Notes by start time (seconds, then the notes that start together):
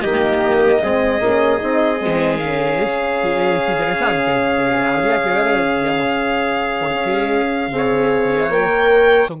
0.00 D#3 G4 D#5
0.07 A#3
0.81 G#3 C4 G#4
1.19 A#3 C#4
1.57 C4 D#4
2.00 G#3 C4
2.37 C#4 F5
2.44 C#3
6.93 C#4
7.70 C4 G#4 C#5
8.49 A#3 A#4 G5